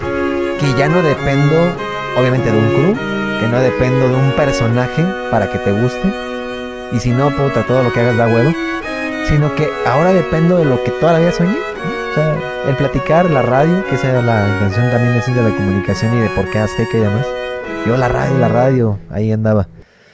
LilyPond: <<
  \new Staff \with { instrumentName = "violin" } { \time 4/4 \tempo 4 = 102 cis''4. dis''8 f''4 dis''4 | cis''4 dis''4 b'4 cis''4 | dis''1 | e''4 fis''4 gis''8 fis''8 gis''8 fis''8 |
e''2 dis''4. e''8 | fis''4 dis''4 cis''4 dis''8 f''8 | fis''4 gis''2 ais''8 gis''8 | ais''4 dis''4 e''4 cis''4 | }
  \new Staff \with { instrumentName = "trumpet" } { \time 4/4 gis'4 ais'8 c''8 cis''4 c''4 | gis'4 ais'4 gis'4 fis'4~ | fis'1 | cis''4. b'4 cis''8 dis''4 |
cis''2 b'2 | cis''4 b'4 cis''4 b'4 | ais'4 dis''4 cis''2~ | cis''4 b'2. | }
  \new Staff \with { instrumentName = "viola" } { \time 4/4 f'4 fis'4 gis'4. fis'8 | f'4 dis'2 cis'4 | b1~ | b8 ais8 fis'4 e'4 dis'4 |
gis'4 fis'2 gis'4 | fis'1~ | fis'2 f'4 fis'4~ | fis'2 e'8 fis'8 gis'4 | }
  \new Staff \with { instrumentName = "double bass" } { \time 4/4 cis'4 fis4 cis4 gis4 | cis4 g4 gis4 ais4 | b1 | cis'4 dis'4 e'4 c'4 |
cis'8 b8 ais4 b4 ais8 gis8 | ais4 b4 fis8 ais8 b8 cis'8 | dis'8 cis'8 b4 cis'4 fis4~ | fis4 b4 gis4 e4 | }
>>